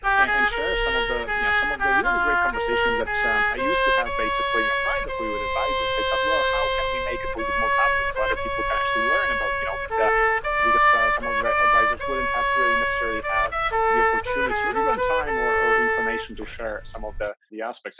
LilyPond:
\new Staff \with { instrumentName = "oboe" } { \time 4/4 \tempo 4 = 118 g'8 gis'8 ais'4. gis'4 g'8 | f'4 ais'4 gis'4 c''4 | cis''2 c''2~ | c''2~ c''8 cis''4. |
c''8 cis''2. a'8~ | a'8 d''4. cis''8 d''4 cis''8~ | cis''2 d''8 e''8 a'4 | b'8 gis'8 a'8 b'8 a'2 | }